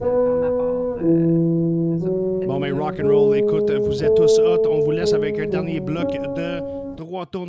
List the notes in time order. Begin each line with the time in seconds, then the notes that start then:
0.00 B3
1.00 E3
2.00 F#3
2.98 G#3
4.01 A3
4.99 G#3
5.50 F#3
5.99 C#4